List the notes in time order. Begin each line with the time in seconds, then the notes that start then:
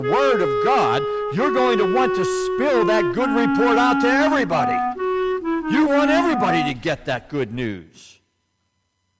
0.00 G#4
1.37 F#4
2.69 F4
3.15 C#4
4.49 B3
4.95 F#4
5.41 E4
5.61 D#4
5.85 C#4
6.27 B3